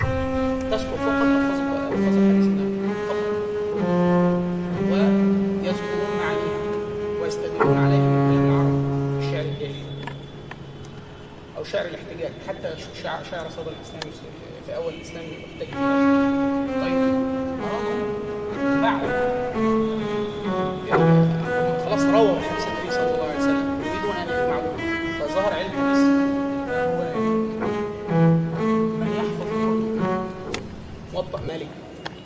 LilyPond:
\new Staff \with { instrumentName = "double bass" } { \time 4/4 \tempo 4 = 63 c'4 cis'4 g4 gis4 | f4 g4 gis2 | cis2 gis2~ | gis1~ |
gis8 cis'4 c'4 gis4 cis'8 | b8 a8 gis8 fis8 e8 b8 cis'8 dis'8 | b8 cis'8 dis'8 b8 e'8 dis'8 cis'4 | b8 a8 gis8 e8 a8 gis8 a8 fis8 | }